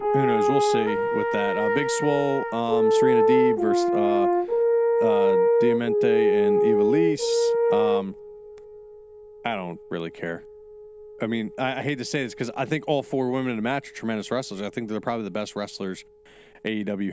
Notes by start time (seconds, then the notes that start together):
0.00 G#4
0.86 A#4
2.68 A4
3.57 F4
4.48 A#4
5.82 G#4
7.18 A#4
8.05 G#4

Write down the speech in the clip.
who knows? We'll see with that. Uh, Big Swole, um, Serena Deeb versus uh, uh, Diamante and Ivelisse. Um, I don't really care. I mean, I, I hate to say this because I think all four women in the match are tremendous wrestlers. I think they're probably the best wrestlers AEW